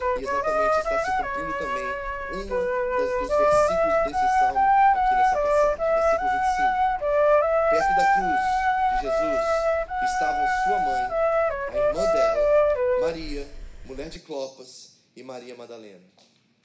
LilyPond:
\new Staff \with { instrumentName = "flute" } { \time 4/4 \tempo 4 = 146 b'8 cis''8 dis''4 e''8 fis''8 cis''4~ | cis''2 b'2 | d''4 e''4 fis''4 g''4 | fis''4 d''4 e''4 fis''4~ |
fis''4 d''4 e''4 g''4 | fis''2 e''2 | fis''2. e''4 | cis''8 d''8 e''4 d''4 b'4 | }